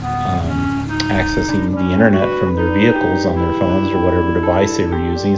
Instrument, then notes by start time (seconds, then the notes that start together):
clarinet
0.00 B3
0.46 C#4
0.86 D#4
1.72 C#4
2.09 F#4
2.54 D#4
3.33 E4